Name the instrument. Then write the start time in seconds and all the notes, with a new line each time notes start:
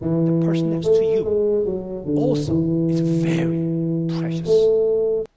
tuba
0.01 E3
0.83 A3
1.24 G#3
1.65 F#3
2.05 D3
2.47 E3
4.46 A3